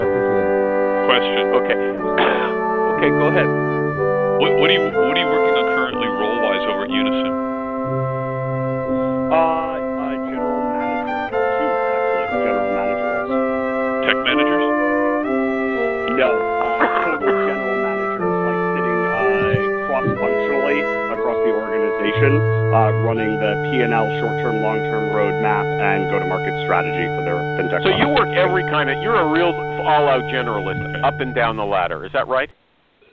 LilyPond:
<<
  \new Staff \with { instrumentName = "trumpet" } { \time 4/4 \tempo 4 = 61 g'2 d''2~ | d''8 e''8 f''4 d''4 e''4~ | e''2. f''16 g''16 f''8~ | f''4. e''4 d''4 e''8~ |
e''8 f''4 e''4 d''4.~ | d''8 e''4 cis''2 fis''8~ | fis''1~ | fis''1 | }
  \new Staff \with { instrumentName = "horn" } { \time 4/4 d'2~ d'8 a'8 fis'4 | g'4 a'4 g'2~ | g'2.~ g'8 c''8~ | c''8 d''4 c''4 a'8 b'8 c''8~ |
c''1~ | c''8 b'4 a'2~ a'8~ | a'1~ | a'1 | }
  \new Staff \with { instrumentName = "trombone" } { \time 4/4 b2 a2 | b4 c'4 d'4 c'4~ | c'2~ c'8 d'4 a'8~ | a'8 g'2 f'4 g'8~ |
g'8 f'4 g'4 a'4 g'8~ | g'8 e'2. d'8~ | d'1~ | d'1 | }
  \new Staff \with { instrumentName = "tuba" } { \time 4/4 g2 fis4 d4 | g4 a4 b4 c'4 | c4 c'4. b4 a8~ | a8 b4 c'4 d'4 c'8 |
ais8 a4 g4 f4 g8~ | g8 gis4 a4 a,4 d8~ | d1~ | d1 | }
>>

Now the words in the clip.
I appreciate it. Question. Okay. okay, go ahead. What what are you what are you working on currently role wise over at Unison? Uh, uh, general manager, two actually, general manager roles. Tech managers? No, uh, total general managers, like sitting uh, cross-functionally across the organization, uh, running the P&L short-term, long-term roadmap and go-to-market strategy for their fintech. So you work every kind of. You're a real all-out generalist, Okay. up and down the ladder. Is that right?